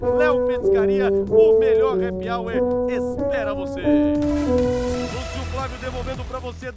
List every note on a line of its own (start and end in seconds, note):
0.01 0.62 B3
0.62 1.26 G3
1.30 1.90 A3
1.90 2.52 F#3
2.52 3.16 B3
3.17 3.81 C#4
3.83 4.46 D4
4.46 5.10 B3